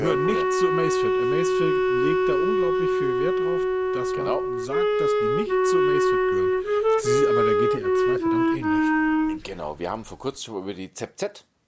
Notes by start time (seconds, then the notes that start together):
0.00 F#4
4.68 G#4
5.46 F#4
6.63 G#4
6.81 A4
7.02 G#4
7.80 F#4
8.18 E4
8.58 D#4